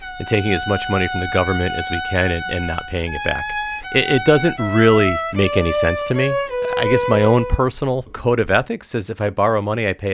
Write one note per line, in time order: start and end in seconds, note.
0.00 3.04 F#5
3.06 3.81 G#5
3.83 4.57 F#5
4.57 5.33 E5
5.35 6.11 D5
6.14 6.49 C#5
6.49 7.63 B4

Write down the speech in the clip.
in taking as much money from the government as we can and, and not paying it back. It, it doesn't really make any sense to me. I guess my own personal code of ethics says if I borrow money, I pay